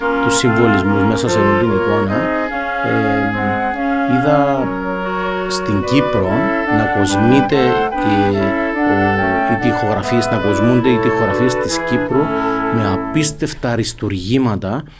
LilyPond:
<<
  \new Staff \with { instrumentName = "flute" } { \time 4/4 \tempo 4 = 144 ais'4 f''4 ais'4 c''4 | cis''4 dis''4 f''2 | fis''4 f''2 cis''4~ | cis''2 d''4 e''4 |
fis''4 g''4 fis''4 g''4 | e''4 fis''4 g''4 fis''4 | e''4 d''4 cis''4 b'4~ | b'4 a'2. | }
  \new Staff \with { instrumentName = "oboe" } { \time 4/4 f'2. a'4 | ais'4 gis'2.~ | gis'2. ais'4~ | ais'2 b'4 a'4~ |
a'4 b'4 c''4 b'4 | a'1 | b'2 a'2 | gis'4 e'2. | }
  \new Staff \with { instrumentName = "clarinet" } { \time 4/4 cis'4 c'4 cis'4 f'4~ | f'4 dis'4 cis'2 | gis4 cis'2. | fis'2. e'4 |
d'2 a'4 d'4 | e'4 d'4 a4 d'4 | b4 e'2 fis'4 | e'8 d'8 cis'2. | }
  \new Staff \with { instrumentName = "bassoon" } { \time 4/4 ais4 a4 ais4 f4 | ais4 c'4 cis'2 | c'4 cis'4 cis4 fis4~ | fis2 b4 cis'4 |
d'4 g4 a4 b4 | cis'4 d'4 cis'4 d'4 | gis2 a4 d4 | e4 a,2. | }
>>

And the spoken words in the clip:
τους συμβολισμούς μέσα σε την εικόνα ε, είδα στην Κύπρο να κοσμείται οι, ο, οι τυχογραφίες, να κοσμούνται οι τυχογραφίες της Κύπρου με απίστευτα αριστουργήματα.